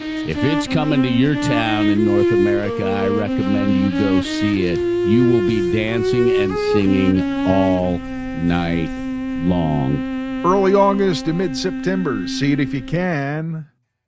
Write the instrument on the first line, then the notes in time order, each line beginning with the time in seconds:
viola
0.00 D#4
0.34 D4
0.66 C4
1.33 D4
1.64 D#4
1.96 F4
2.64 A#3
3.25 C4
3.91 C#4
4.24 D#4
4.55 F4
5.88 F#4
6.49 G#4
6.85 C4
7.14 C#4
7.83 C4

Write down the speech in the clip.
If it's coming to your town in North America, I recommend you go see it. You will be dancing and singing all night long. Early August to mid September. See it if you can.